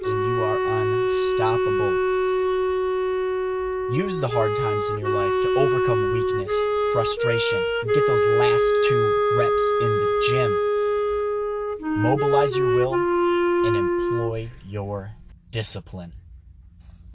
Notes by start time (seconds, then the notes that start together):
0.00 F#4
4.27 G#4
5.01 F#4
6.44 G#4
7.16 A#4
7.85 G#4
11.79 D#4
12.15 G#4
12.50 F#4
12.89 F4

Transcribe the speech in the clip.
and you are unstoppable. Use the hard times in your life to overcome weakness, frustration, and get those last two reps in the gym. Mobilize your will and employ your discipline.